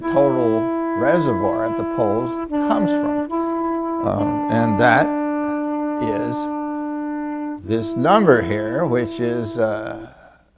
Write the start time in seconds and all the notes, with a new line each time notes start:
0.00 E4
2.47 D4
3.27 E4
4.11 D4
7.60 E4